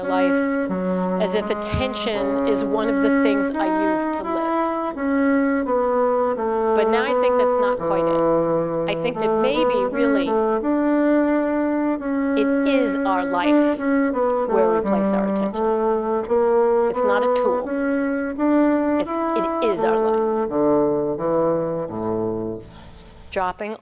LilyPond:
\new Staff \with { instrumentName = "bassoon" } { \time 4/4 \tempo 4 = 85 cis'4 fis4 gis4 cis4 | cis'4 dis'4 e'4 cis'4 | b4 a4 b4 e4~ | e4 a8 b8 cis'8 a8 d'4~ |
d'4 cis'2 d'8 cis'8 | b8 a8 g4 a4 ais4 | b4 cis'4 d'4 e'4 | a4 d4 e4 a,4 | }